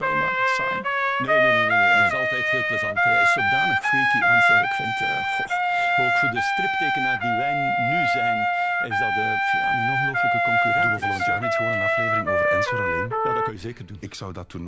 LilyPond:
\new Staff \with { instrumentName = "trumpet" } { \time 4/4 \tempo 4 = 142 c''2 cis''4 dis''4 | f''4 dis''2 f''4 | g''4 gis''4 f''4 g''4~ | g''4 f''2 g''4~ |
g''4 f''2.~ | f''4 g''2. | f''2 g''8 f''8 e''4~ | e''4 d''4 b'4 a'4 | }